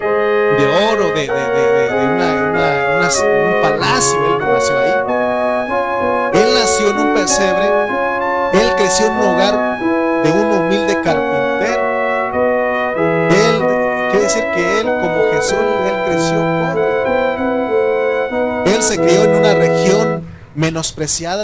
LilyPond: <<
  \new Staff \with { instrumentName = "trumpet" } { \time 4/4 \tempo 4 = 95 dis''2 fis''2 | f''4 dis''4 cis''4 fis''4 | gis''2 fis''4. gis''8~ | gis''4 a''2 gis''4~ |
gis''4. fis''4 e''4 dis''8~ | dis''8 e''4 dis''4 e''4 fis''8~ | fis''8 g''2 fis''8 g''8 fis''8~ | fis''2 e''2 | }
  \new Staff \with { instrumentName = "horn" } { \time 4/4 c''2 cis''4 dis''4~ | dis''8 cis''4 c''8 gis'4 cis''4 | dis''4 cis''2 a'8 d''8~ | d''8 cis''2 dis''4 b'8~ |
b'4. cis''2 b'8~ | b'2. ais'8 b'8~ | b'2~ b'8 c''4 b'8 | c''4 b'8 a'8 gis'2 | }
  \new Staff \with { instrumentName = "trombone" } { \time 4/4 gis'2 ais'4 gis'4~ | gis'4 fis'4 f'4 fis'4~ | fis'4 f'4 fis'2~ | fis'8 f'4 fis'2 e'8~ |
e'4. cis'4 fis'4.~ | fis'8 gis'4 fis'4 e'4 dis'8~ | dis'8 e'2.~ e'8~ | e'4 dis'4 b2 | }
  \new Staff \with { instrumentName = "tuba" } { \time 4/4 gis2 ais4 c'4 | cis'4 gis4 cis4 ais4 | b4 cis'8 b8 a4 d'8 cis'8 | gis8 cis'4 fis4 b4 e'8~ |
e'4. ais2 b8~ | b8 e4 b4 cis'4 b8 | a8 gis8 fis8 e4 a8 b8 c'8 | a4 b4 e2 | }
>>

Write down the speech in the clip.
de oro, de, de, una, en un palacio, él no nació ahí. Él nació en un pesebre él creció en un hogar de un humilde carpintero. Él, quiere decir que él, como Jesús, él creció pobre. Él se crió en una región menospreciada